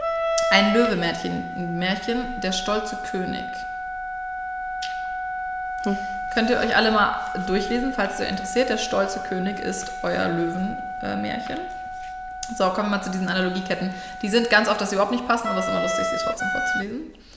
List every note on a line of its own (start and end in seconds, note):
0.00 0.91 E5
0.94 15.43 F#5
15.43 16.34 E5
16.38 16.82 F#5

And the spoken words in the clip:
Ein Löwemärchen, ein Märchen, der stolze König. Hm. Könnt ihr euch alle mal durchlesen, falls euch interessiert. Der stolze König ist euer Löwenmärchen. So, kommen wir mal zu diesen Analogieketten. Die sind ganz oft, dass sie überhaupt nicht passen, aber es ist immer lustig, sie trotzdem vorzulesen.